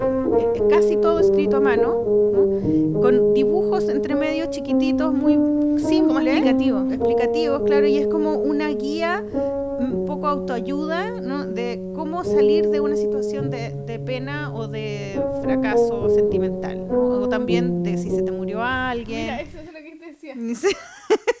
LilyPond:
\new Staff \with { instrumentName = "tuba" } { \time 4/4 \tempo 4 = 103 c'8 ais8 gis4 g8 gis8 ais8 gis8 | g8 dis8 gis2 cis'4 | c'4 d'4 dis'4 c'4 | ais4 gis2. |
cis'4 fis2.~ | fis4 gis2 cis4~ | cis2 cis'8 c'8 ais8 gis8 | fis4 b4 f4 fis4 | }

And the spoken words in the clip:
eh, eh, casi todo escrito a mano, ¿no? con dibujos entre medio chiquititos, muy simples Como explicativo. explicativos, claro, y es como una guía poco autoayuda, ¿no? De cómo salir de una situación de, de pena o de fracaso sentimental, ¿no? O también de si se te murió alguien. Mira, eso es lo que te decía.